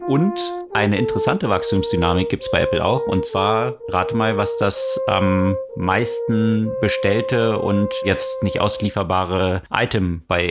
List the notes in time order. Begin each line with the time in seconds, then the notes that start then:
0.00 F4
0.70 G4
0.94 A4
1.42 A#4
2.39 C5
2.84 A#4
3.29 A4
3.80 A#4
4.73 C5
5.69 A#4
6.63 C5